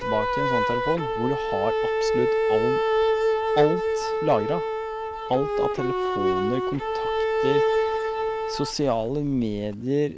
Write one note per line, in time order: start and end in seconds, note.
0.00 0.97 B4
0.98 5.32 A4
5.32 5.77 G#4
5.77 6.74 F#4
6.79 8.72 A4